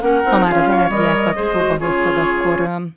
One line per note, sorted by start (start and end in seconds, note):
0.00 0.23 A#3
0.00 0.22 C#4
0.00 0.45 A#4
0.00 0.45 F#5
0.24 0.46 C4
0.24 0.46 D#4
0.45 0.88 C#4
0.45 0.91 F4
0.45 0.67 G#4
0.45 0.90 F5
0.71 1.35 C#5
0.88 1.33 G3
0.88 1.36 A#4
0.88 1.78 D#5
1.35 1.79 G#3
1.35 1.55 G#4
1.35 1.79 C5
1.55 1.77 F#4
1.79 2.68 C#3
1.79 2.68 F4
1.79 2.68 G#4
1.79 2.68 C#5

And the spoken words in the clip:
Ha már az energiákat szóba hoztad, akkor